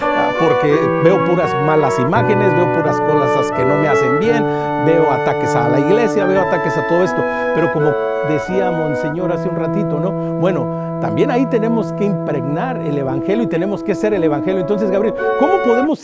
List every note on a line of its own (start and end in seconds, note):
0.00 0.69 B3
0.00 0.35 D4
0.00 0.34 C#5
0.00 0.68 D5
0.35 0.70 F#4
0.35 1.41 B4
0.69 1.40 E3
0.69 1.05 G4
0.69 2.11 C#5
1.07 1.41 C#4
1.41 2.12 F#3
1.41 1.76 F#4
1.41 2.11 A#4
1.77 2.12 E4
2.12 2.83 B2
2.12 3.89 D4
2.12 2.82 F#4
2.12 2.84 B4
2.83 3.54 F#3
2.83 3.54 A4
2.83 3.51 D5
3.51 3.89 B4
3.51 4.22 E5
3.58 3.86 G3
3.86 4.22 A3
3.86 4.23 C#4
3.86 7.06 A4
4.22 5.64 D3
4.22 6.35 D4
4.22 6.16 F#5
5.64 6.35 D4
6.19 6.35 G5
6.35 7.04 C#4
6.35 8.46 E4
6.35 7.05 A5
7.04 7.74 B3
7.04 7.77 B4
7.04 7.75 G#5
7.74 8.45 A3
7.74 8.48 C#5
7.74 9.17 F#5
8.46 9.16 B3
8.46 9.15 D#4
8.46 14.48 B4
9.15 13.05 E3
9.15 15.15 E4
9.15 15.16 G#5
13.06 14.12 E4
14.14 14.49 D#4
14.49 14.84 C#4
14.49 15.88 C#5
14.84 15.17 B3
15.16 15.87 A3
15.16 15.88 F#4
15.16 15.87 F#5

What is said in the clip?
ah, porque veo puras malas imágenes, veo puras cosas que no me hacen bien, veo ataques a la iglesia, veo ataques a todo esto, pero como decía Monseñor hace un ratito, ¿no? Bueno, también ahí tenemos que impregnar el Evangelio y tenemos que ser el Evangelio. Entonces, Gabriel, ¿cómo podemos